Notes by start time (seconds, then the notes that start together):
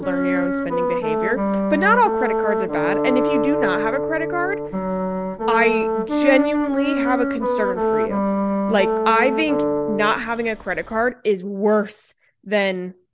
0.00 C#4
0.68 B3
1.01 A3
1.35 G3
2.03 A3
2.67 D3
4.71 F#3
5.37 A3
6.08 D4
6.70 C#4
7.40 B3
7.74 A3
8.09 G3
8.76 A3
9.45 D3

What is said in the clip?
learn your own spending behavior. But not all credit cards are bad. And if you do not have a credit card i genuinely have a concern for you. Like i think not having a credit card is worse than